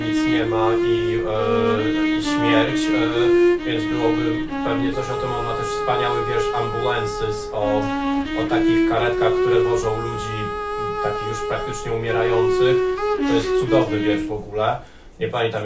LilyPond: \new Staff \with { instrumentName = "viola" } { \time 4/4 \tempo 4 = 134 dis'4 f'2 ais4 | dis'4 d'4 dis'4 f'4 | dis'2 cis'4 gis'4~ | gis'1~ |
gis'4 cis'4. dis'8 e'4 | fis'2 gis'2~ | gis'2. fis'4~ | fis'4 gis'8 cis'8 fis'8 e'8 dis'4 | }